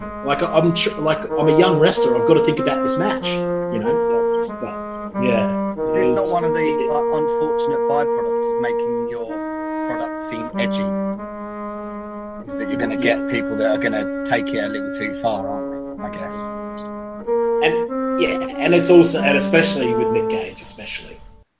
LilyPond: \new Staff \with { instrumentName = "bassoon" } { \time 4/4 \tempo 4 = 94 gis2 dis4 ais4 | c'4 f4 ais4 gis4 | g4 dis4 ais2~ | ais2~ ais8 dis'4.~ |
dis'8 g4 gis2 cis'8~ | cis'1 | cis4 gis2 ais4 | c'4 cis'4 g4 a4 | }